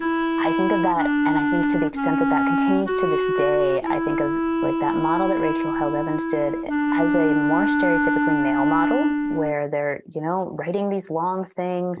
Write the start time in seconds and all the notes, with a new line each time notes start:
0.00 E4
0.95 D4
1.94 C#4
2.84 F#4
3.82 E4
6.66 D4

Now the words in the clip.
I think of that, and I think to the extent that that continues to this day, I think of like that model that Rachel Held Evans did as a more stereotypically male model, where they're you know writing these long things.